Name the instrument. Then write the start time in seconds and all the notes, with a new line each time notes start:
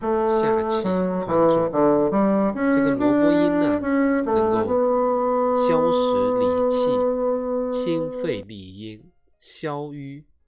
bassoon
0.01 A3
0.83 F#3
1.26 E3
1.72 D3
2.10 G3
2.54 C#4
2.98 D4
3.81 C#4
4.25 A3
4.65 B3